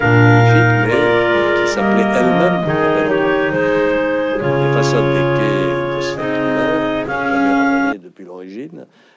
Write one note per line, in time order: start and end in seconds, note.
0.00 0.88 A#2
0.00 0.45 D4
0.00 2.61 A#4
0.00 0.88 F5
0.45 0.88 D#4
0.88 1.33 A#3
0.88 1.75 F4
0.88 1.78 D5
1.33 1.76 G#3
1.75 2.20 G3
1.75 2.63 A#3
1.75 3.09 D#5
2.20 2.64 F3
2.65 3.52 D#3
2.65 4.40 D#4
2.65 3.10 G#4
3.09 3.54 G4
3.09 3.51 C#5
3.51 4.40 G#3
3.51 7.93 G#4
3.51 4.40 C5
4.40 6.17 C#3
4.40 6.16 F4
4.40 6.16 C#5
6.16 7.05 C4
6.16 7.06 D#4
6.16 7.04 D#5
7.06 7.93 C#4
7.06 7.93 F5